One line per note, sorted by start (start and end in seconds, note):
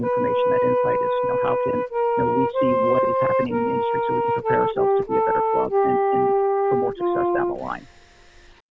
0.00 1.89 B4
1.89 2.52 A#4
2.53 3.47 C5
3.49 4.41 A#4
4.41 4.73 A4
4.73 5.04 G4
5.06 5.67 A4
5.67 6.94 G4
6.94 7.57 F4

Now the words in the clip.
information that insight is you know how can you know we see what is happening in the industry so we can prepare ourselves to be a better club and and for more success down the line.